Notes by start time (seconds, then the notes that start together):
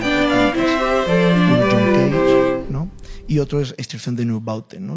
0.00 B3 D4 D5 G5
0.29 F5
0.52 C4 E4 C5 E5
0.78 G4
1.06 F3 A4 D5
1.34 D4
1.60 G3 G4 B4
1.83 F4
2.09 C3 E4 G4 C5